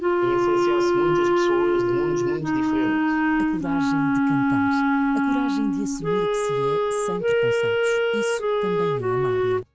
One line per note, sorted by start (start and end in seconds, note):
0.00 2.40 F4
2.41 3.59 D#4
3.59 5.99 C#4
6.01 7.20 G#4
7.20 8.39 A#4
8.39 8.99 G#4
8.99 9.59 F#4